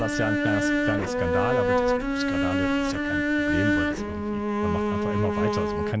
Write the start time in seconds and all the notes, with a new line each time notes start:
0.00 D4
1.05 B3
2.00 C#4
2.94 D4
3.97 G#3